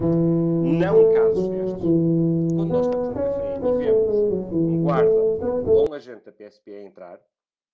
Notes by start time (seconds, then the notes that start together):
0.00 E3
0.89 A3
1.35 F#3
1.82 E3
2.69 B3
3.15 C#4
3.62 B3
3.84 A3
4.07 G#3
4.29 F#3
4.51 E3
4.95 A3
5.41 B3
5.66 A3